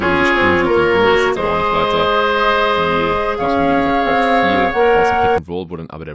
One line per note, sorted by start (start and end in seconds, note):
0.00 0.34 C#4
0.00 1.00 F4
0.00 0.64 G#4
0.00 1.34 C#5
0.34 0.67 C4
0.65 1.35 A#3
0.65 1.33 A#4
1.02 1.36 F#4
1.34 3.38 G#3
1.34 4.74 G#4
1.34 3.38 C5
1.34 3.36 D#5
3.37 4.03 C#4
3.37 5.38 C#5
3.37 4.71 F5
4.03 4.71 C4
4.71 5.38 A#3
4.71 5.38 A#4
4.71 5.38 F#5